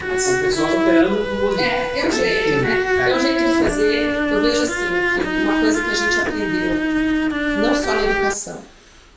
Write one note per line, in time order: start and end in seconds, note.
0.01 0.53 F#4
0.54 1.04 E4
1.04 2.09 B4
2.12 2.63 A4
2.63 3.11 F#4
3.11 3.63 E4
3.68 4.67 D4
4.67 5.19 F4
5.23 5.74 D#4
5.74 6.26 F4
6.29 7.30 D#4
7.30 7.83 D4
7.83 8.33 G4